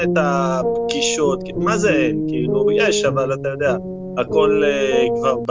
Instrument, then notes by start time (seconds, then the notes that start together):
tuba
0.00 F3
0.61 A#3
1.24 F#3
1.55 F3
1.83 D#3
2.46 G#3
3.05 C#3
3.66 F#3
4.29 G#3
4.90 A#3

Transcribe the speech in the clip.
את הפגישות, מה זה אין? כאילו, יש, אבל אתה יודע, הכל אה, כבר ב...